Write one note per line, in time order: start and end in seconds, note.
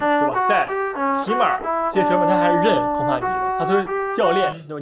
0.00 0.32 D4
0.34 0.66 F#4
0.67 0.95 G4
0.95 1.27 C#4
1.27 1.60 F#4
1.63 1.94 E4
1.94 3.21 D4
3.21 3.85 F#4
3.87 4.19 G4
4.21 4.52 F#4